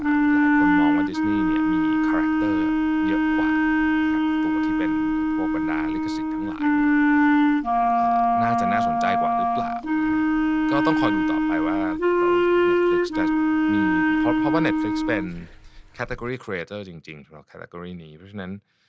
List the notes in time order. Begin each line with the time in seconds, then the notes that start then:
0.00 D4
1.10 D#4
6.59 D4
7.63 A#3
9.83 D#4
11.98 F4
13.09 D#4